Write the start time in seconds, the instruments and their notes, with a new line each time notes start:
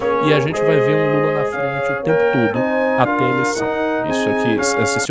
0.00 tuba A#3, trombone C#4, horn G#4, trumpet C#5
0.24 horn G4
0.51 tuba G#3, trombone G#4, horn C5, trumpet D#5
1.51 tuba C#4, horn C#5, trumpet F5
2.02 tuba A#3, trombone A#4, trumpet G5
2.53 tuba C4, trombone D#4, horn C5, trumpet G#5
3.02 tuba D4, trombone F4, horn A#4, trumpet F5
3.54 tuba D#4, trombone D#4, trumpet F#5
4.05 tuba C4, horn G#4, trumpet G#5
4.56 trombone C#4, tuba C#4, trumpet F5